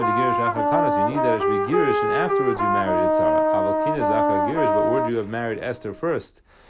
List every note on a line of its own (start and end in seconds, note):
0.00 0.55 F4
0.55 1.11 D4
1.14 1.39 D#4
1.39 1.68 G4
1.72 2.27 G#4
2.27 2.55 G4
2.58 2.85 F4
2.85 3.98 D#4
3.98 4.54 D4
4.55 5.12 D#4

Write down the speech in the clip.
of the girish achakanas. You need that it should be girish, and afterwards you married a tzara. Avalkina is girish, but would you have married Esther first?